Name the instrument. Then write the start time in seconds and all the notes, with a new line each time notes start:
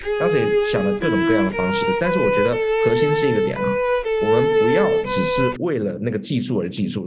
violin
0.03 G#4
1.00 E4
1.51 A#4
2.02 B4
2.51 A4
3.54 B4
4.03 A4
5.04 B4